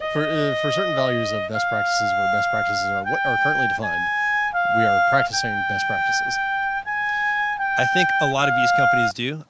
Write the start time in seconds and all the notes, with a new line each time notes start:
0.00 D#5
1.53 F5
3.04 G5
3.81 G#5
4.52 F5
5.31 G5
6.84 G#5
7.58 G5
8.36 F5